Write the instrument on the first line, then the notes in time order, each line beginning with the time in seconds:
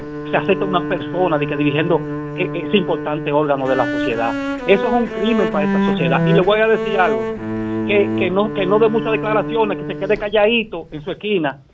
cello
0.00 D3
3.65 D4
4.13 C#4
4.59 B3
5.09 A3
5.52 G3
5.97 E3
6.44 A3
7.37 A2
8.30 D3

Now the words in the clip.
se acepta una persona de que dirigiendo ese importante órgano de la sociedad. Eso es un crimen para esta sociedad. Y le voy a decir algo, que, que no que no dé muchas declaraciones, que se quede calladito en su esquina,